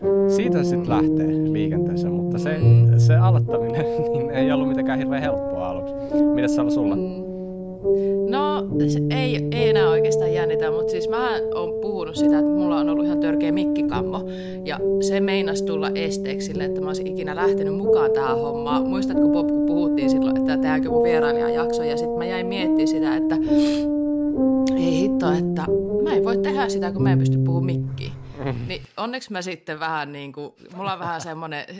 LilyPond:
\new Staff \with { instrumentName = "tuba" } { \time 4/4 \tempo 4 = 69 g8 f8 dis4 f4 ais,4 | ais4 c'4 cis'4 d'4 | fis4 g4 d4 a4~ | a2 d'2 |
fis4 g2 fis4 | g8 a8 ais8 c'8 d'4 c'4 | ais2 dis'4 d'4 | c'4 f8 g16 gis16 g4 c4 | }